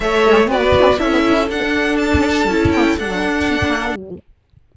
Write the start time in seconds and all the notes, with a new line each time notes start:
0.00 A3 A4 C#5 E5
0.48 B3 F#4 B4 D5
0.98 C#4 E4 A4 E5
1.49 D4 F#5
1.96 A5
2.47 C#4 E4
2.71 G5
2.98 D4 F#5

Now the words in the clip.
然后跳上了桌子，开始跳起了踢踏舞。